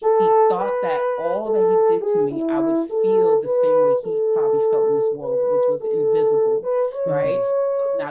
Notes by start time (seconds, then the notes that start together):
0.02 A4
0.57 B4
1.45 A4
2.01 G#4
2.31 E4
2.89 A4
3.44 B4
4.03 A4
5.22 B4
5.80 A4
6.63 B4
6.92 C#5